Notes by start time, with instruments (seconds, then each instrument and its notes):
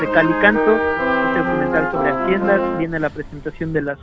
0.00 bassoon G#3, clarinet D#4, oboe C5, flute C5
0.28 oboe G#4
0.51 bassoon D#3, oboe G4, flute A#4
0.95 bassoon E3, clarinet C4, flute C5
1.42 bassoon F3, flute G#4
1.70 oboe F4
1.91 bassoon C3, clarinet A#3, oboe E4, flute G4
2.17 clarinet G#3, flute F4
2.39 bassoon F2, oboe C4